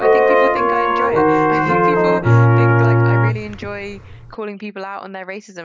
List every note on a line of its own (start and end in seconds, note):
0.00 0.56 A3
0.00 0.28 F#4
0.00 0.53 C5
0.00 0.55 D#5
0.28 1.11 F4
0.53 1.11 A#3
0.53 1.65 A#4
0.53 1.11 C#5
1.12 1.66 D#3
1.12 1.67 F#4
1.12 2.24 C5
1.66 2.21 F3
1.66 1.94 F4
1.66 2.21 A4
1.94 2.22 D#4
2.22 3.35 A#2
2.22 3.34 C#4
2.22 3.33 F4
2.22 3.35 A#4